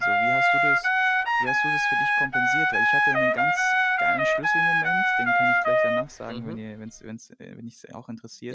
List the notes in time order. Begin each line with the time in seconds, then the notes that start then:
0.00 F5
0.83 F#5
1.25 A#5
1.46 G#5
2.32 F#5
2.73 G#5
3.14 D#5
3.37 F5
3.56 F#5
3.98 F5
4.18 D#5
4.42 G#5
4.84 F#5
5.25 F5
5.64 D#5